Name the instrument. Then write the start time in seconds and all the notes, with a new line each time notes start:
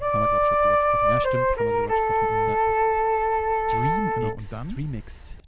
flute
0.00 D5
1.24 C5
1.56 A#4
1.88 A4